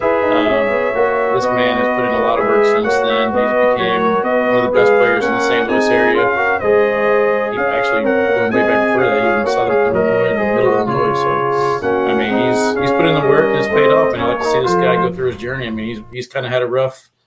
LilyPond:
<<
  \new Staff \with { instrumentName = "trumpet" } { \time 4/4 \tempo 4 = 127 e''2. dis''4~ | dis''4 e''4 fis''8 e''8 dis''4 | cis''4 dis''4 f''4 fis''4 | gis''4 f''4 dis''2 |
f''4 fis''4 gis''4 f''4 | fis''8 f''8 dis''2 cis''4~ | cis''4 fis''2 f''4 | dis''2 cis''4 c''4 | }
  \new Staff \with { instrumentName = "horn" } { \time 4/4 b'4 cis''2 b'4~ | b'2 cis''4 b'4 | ais'4 b'2 ais'4 | gis'4. ais'8 c''2 |
cis''2 dis''4 cis''4~ | cis''2 c''4 gis'4~ | gis'4 fis'4 gis'2 | ais'4 c''4 ais'4 a'4 | }
  \new Staff \with { instrumentName = "trombone" } { \time 4/4 gis'2 fis'2~ | fis'4 gis'4 fis'2~ | fis'2 gis'4 cis'4 | dis'4 f'8 fis'8 gis'2~ |
gis'4 ais'4 gis'2 | fis'8 gis'8 ais'4 gis'8 fis'8 f'4~ | f'4 cis'4 dis'4 cis'4~ | cis'4 c'4 cis'8 dis'8 f'4 | }
  \new Staff \with { instrumentName = "tuba" } { \time 4/4 e'8 dis'8 cis'8 b8 ais4 b4~ | b8 ais8 gis4 ais4 b4 | fis4 b4 gis4 ais4 | c'4 cis'4 gis2 |
cis'4 c'8 ais8 c'4 cis'8 f'8 | ais8 gis8 fis4 gis4 cis4~ | cis4 ais4 c'4 cis'4 | g4 a4 ais4 f4 | }
>>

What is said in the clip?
um, this man has put in a lot of work since then. He's became one of the best players in the St. Louis area. Um, actually, going way back before that, even Southern Illinois and Middle Illinois. So, I mean, he's he's put in the work and it's paid off. And I like to see this guy go through his journey. I mean, he's he's kind of had a rough